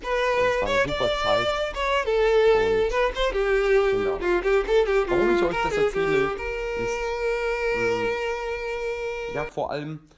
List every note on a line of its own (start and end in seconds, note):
0.03 0.65 B4
0.65 0.87 C#5
0.87 1.73 D5
1.74 2.05 C#5
2.05 2.90 A4
2.90 3.12 B4
3.15 3.32 C5
3.32 4.18 G4
4.20 4.42 F4
4.43 4.64 G4
4.66 4.85 A4
4.85 5.07 G4
5.07 5.50 F4
5.51 5.71 A#4
5.71 5.92 G#4
5.93 6.36 G4
6.37 9.49 A#4